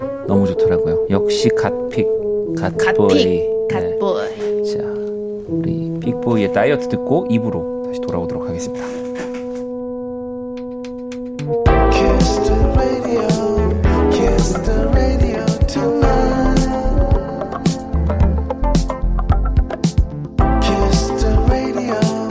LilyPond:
\new Staff \with { instrumentName = "tuba" } { \time 4/4 \tempo 4 = 110 cis'8 b8 a4 gis8 a8 b8 a8 | gis8 e8 a2. | gis2 e4 b4~ | b1~ |
b1~ | b4 ais4 b8 gis8 cis'8 b8 | ais8 gis8 fis8 gis8 ais8 fis8 cis'4~ | cis'4 ais4 c'4 cis'4 | }